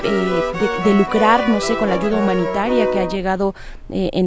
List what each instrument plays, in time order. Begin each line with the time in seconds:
0.00 bassoon C#4, trombone G4, viola A#4, violin E5
0.26 bassoon B3, viola B4
0.53 bassoon A#3, trombone F#4, viola C#5, violin F#5
0.82 bassoon F#3, violin E5
1.05 bassoon B3, viola B4, violin D5
1.57 bassoon E3, trombone G4, violin E5
1.83 trombone C#4, viola A#4, violin D5
2.01 viola G#4, violin E5
2.10 bassoon F#3, trombone F#4, viola A#4, violin C#5
2.38 trombone E4
2.62 bassoon B2, trombone D#4, viola F#4, violin B4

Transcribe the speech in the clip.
eh, de, lucrar, no sé, con la ayuda humanitaria que ha llegado eh, en